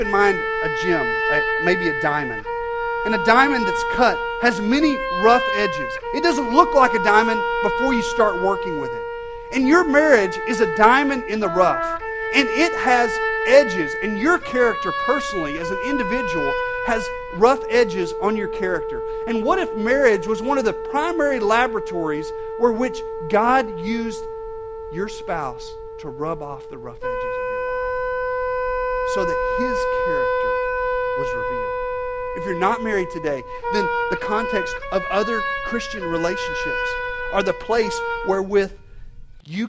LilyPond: \new Staff \with { instrumentName = "oboe" } { \time 4/4 \tempo 4 = 50 a'2 ais'2 | c''4 ais'2. | a'4. e'8 a'2 | cis''4 b'4. a'4.~ |
a'1~ | a'2~ a'8 b'4.~ | b'1 | ais'8 b'8 cis''4 b'4. ais'8 | }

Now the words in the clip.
in mind a gem, a, maybe a diamond. And a diamond that's cut has many rough edges. It doesn't look like a diamond before you start working with it. And your marriage is a diamond in the rough. And it has edges, and your character personally, as an individual, has rough edges on your character. And what if marriage was one of the primary laboratories where which God used your spouse to rub off the rough edges of your life so that his character was revealed? If you're not married today, then the context of other Christian relationships are the place wherewith you